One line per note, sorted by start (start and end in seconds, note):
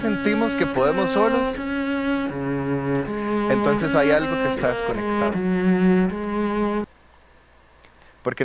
0.00 0.76 C#4
0.78 1.54 C4
1.56 2.30 C#4
2.30 3.06 C#3
3.06 3.80 G#3
3.80 4.18 C#4
4.19 4.57 C4
4.60 4.94 A#3
4.94 5.32 G#3
5.33 6.09 F#3
6.10 6.84 G#3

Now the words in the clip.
sentimos que podemos solos, entonces hay algo que está desconectado. Porque